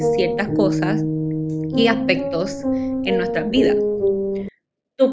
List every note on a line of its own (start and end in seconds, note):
0.00 0.46 A#3
0.47 1.72 D#3
1.72 2.17 C4
2.17 2.62 C#4
2.62 3.07 C4
3.07 3.53 A#3
3.54 3.99 G#3
3.99 4.45 G3